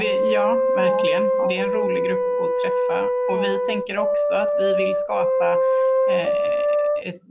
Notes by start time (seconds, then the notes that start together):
0.00 C5
1.56 B4
3.95 D5
5.09 C5
6.23 D5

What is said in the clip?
vi, ja, verkligen. Det är en rolig grupp att träffa. Och vi tänker också att vi vill skapa eh, ett,